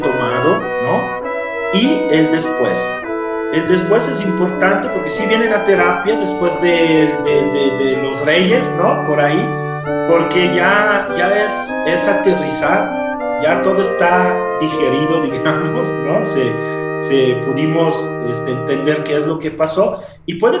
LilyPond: <<
  \new Staff \with { instrumentName = "trumpet" } { \time 4/4 \tempo 4 = 99 b'8 cis''8 dis''4 e''4 fis''4 | dis''4 b'2. | e''4 g''4 fis''2 | e''2 d''2~ |
d''16 fis''2 g''4 gis''8.~ | gis''16 g''4. f''8 dis''4.~ dis''16~ | dis''16 d''4 dis''2~ dis''8.~ | dis''1 | }
  \new Staff \with { instrumentName = "horn" } { \time 4/4 fis'4 b'4. ais'8 b'4~ | b'4 a'4 gis'2 | a'2. b'4~ | b'4 a'2.~ |
a'16 d''2. c''8.~ | c''16 ais'8 c''8 d''4 c''4.~ c''16~ | c''16 ais'2.~ ais'8.~ | ais'1 | }
  \new Staff \with { instrumentName = "trombone" } { \time 4/4 dis'8 e'8 fis'4 e'4 dis'4 | fis'4 e'2.~ | e'8 d'8 e'8 cis'8 d'2~ | d'4 cis'4 fis'2~ |
fis'16 a'2 g'8 f'8 dis'8.~ | dis'4~ dis'16 d'4 g'4 f'8.~ | f'4~ f'16 g'2~ g'8.~ | g'1 | }
  \new Staff \with { instrumentName = "tuba" } { \time 4/4 b2 cis'4 b4~ | b4 e'4 e4 e'8 d'8 | cis'8 b8 cis'8 a8 d'8 cis'8 b8 a8 | g4 a4 d2~ |
d16 d'4 c'4 b4 c'8 d'16~ | d'16 dis'8 d'8 c'8 b8 c'8 ais8 a8.~ | a16 ais4 dis2~ dis8.~ | dis1 | }
>>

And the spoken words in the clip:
tomado, ¿no? Y el después. El después es importante porque si vienen a terapia después de, de, de, los reyes, ¿no? Por ahí, porque ya, ya es, es aterrizar ya todo está digerido, digamos, ¿no? Se, se pudimos este, entender qué es lo que pasó y puede